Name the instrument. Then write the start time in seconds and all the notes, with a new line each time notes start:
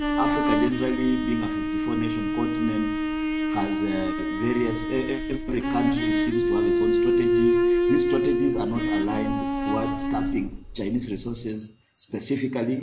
viola
0.00 D4
0.71 D#4
5.61 C#4
5.96 D#4
6.30 F4
8.75 D#4
9.07 C#4